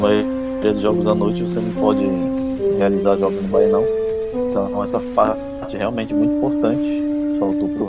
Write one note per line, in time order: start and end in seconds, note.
0.00 0.85 C4
0.87 1.74 F3
1.74 2.58 C4
2.58 3.45 G3
3.50 4.32 A3
4.32 5.19 B3
5.23 6.09 C#4
6.09 7.83 D4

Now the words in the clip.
maioria dos jogos à noite, você não pode realizar jogos no Bahia, não. Então, essa parte é realmente muito importante, faltou para o